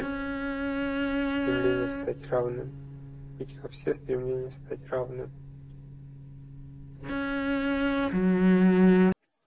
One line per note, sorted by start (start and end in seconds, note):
0.00 2.03 C#4
2.03 7.09 C#3
7.09 8.10 C#4
8.12 9.12 F#3